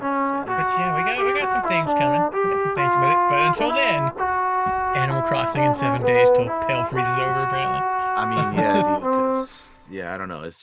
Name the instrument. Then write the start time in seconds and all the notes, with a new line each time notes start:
trombone
0.00 C#4
0.47 F#4
1.17 G4
1.41 F#4
1.64 E4
1.85 D4
2.32 G4
2.77 F4
3.59 D4
3.68 E4
4.18 F#4
5.10 E4
5.55 D4
5.77 C#4
6.01 B3
6.46 E4
6.95 F#4
8.55 D4
9.00 C4